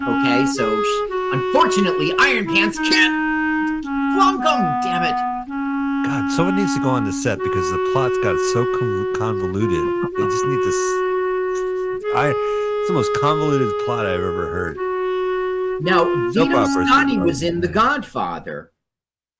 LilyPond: \new Staff \with { instrumentName = "clarinet" } { \time 4/4 \tempo 4 = 110 cis'4 gis'4 fis'2~ | fis'8 e'8 dis'2 cis'4 | b2 cis'2~ | cis'4. fis'2~ fis'8~ |
fis'4. f'4 fis'4.~ | fis'2 gis'2~ | gis'2. fis'4~ | fis'4 f'4 cis'2 | }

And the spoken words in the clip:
Okay, so sh- unfortunately, Iron Pants can't flunk him. Damn it! God, someone needs to go on the set because the plot's got so con- convoluted. They just need to. s- I. It's the most convoluted plot I've ever heard. Now, Vito Scotti was in The Godfather,